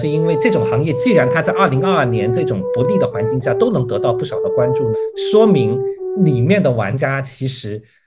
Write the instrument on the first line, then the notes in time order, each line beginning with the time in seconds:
horn
0.00 A4
0.87 B4
1.42 A4
1.73 G4
1.99 F#4
2.59 B4
3.12 A4
3.43 G4
3.74 F#4
4.29 A4
5.13 G4
5.97 F#4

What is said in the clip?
是因为这种行业既然它在二零二二年这种不利的环境下都能得到不少的关注呢，说明里面的玩家其实